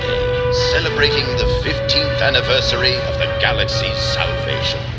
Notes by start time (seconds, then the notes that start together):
0.00 B4
0.83 A4
1.23 B4
1.65 C#5